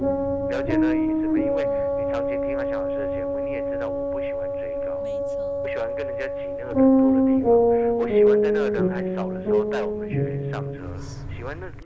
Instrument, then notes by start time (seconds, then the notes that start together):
tuba
0.00 C#4
0.68 D#4
1.36 C#4
6.74 C4
7.43 A#3
8.09 G#3
8.77 F#3
9.45 G#3
10.12 C#3